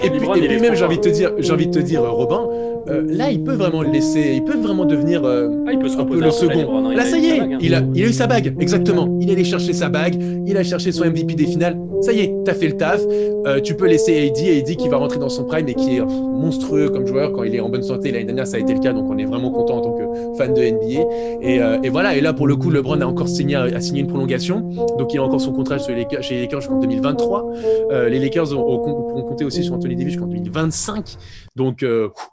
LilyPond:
\new Staff \with { instrumentName = "tuba" } { \time 4/4 \tempo 4 = 63 c'8 ais8 gis8 f8 ais4 dis4 | dis'4 d'4 c'8 ais8 c'4 | c4 f2~ f8 e8 | f8 g4 gis4 a4 b8~ |
b8 c'4 g2 c'8~ | c'8 ais4 a8 ais8 c'4 c8 | f2 ais8 c'8 cis'4 | c'8 ais8 a4 ais4 f4 | }